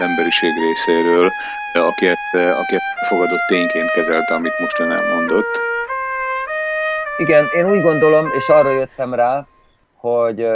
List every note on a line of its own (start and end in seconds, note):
0.00 0.29 G5
0.29 0.58 G#5
0.58 1.17 A#5
1.21 2.36 G#5
2.36 2.95 G5
2.96 3.52 F5
3.52 4.10 D#5
4.10 4.40 F5
4.43 4.71 D#5
4.71 5.28 D5
5.28 5.87 A#4
5.87 6.46 C5
6.46 7.05 D#5
7.05 7.63 D5
7.66 8.25 D#5
8.25 8.83 C5